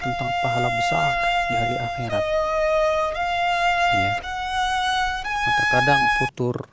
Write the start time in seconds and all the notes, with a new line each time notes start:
0.00 F5
2.09 D#5
3.14 F5
4.22 F#5
5.24 G#5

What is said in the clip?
tentang pahala besar di hari akhirat ya terkadang futur